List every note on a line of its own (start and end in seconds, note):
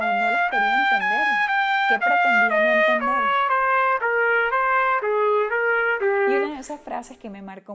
0.00 0.50 F5
0.51 1.00 G5
1.00 1.48 G#5
1.48 1.98 G5
2.00 2.50 F5
2.50 3.00 D#5
3.00 3.48 C#5
3.48 3.98 C5
4.01 4.51 A#4
4.51 5.01 C5
5.02 5.50 G#4
5.50 6.00 A#4
6.00 6.50 G4